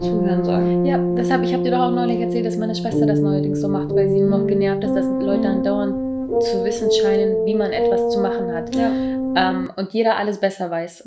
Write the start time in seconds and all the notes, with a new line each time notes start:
0.00 F3
2.91 D3
3.88 G3
4.83 C4
6.31 A#3
6.80 A3
7.75 A#3
8.71 C4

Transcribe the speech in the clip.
zuhören soll. Ja, deshalb, ich habe dir doch auch neulich erzählt, dass meine Schwester das neuerdings so macht, weil sie nur noch mhm. genervt ist, dass Leute mhm. andauernd zu wissen scheinen, wie man etwas zu machen hat. Ja. Ähm, und jeder alles besser weiß.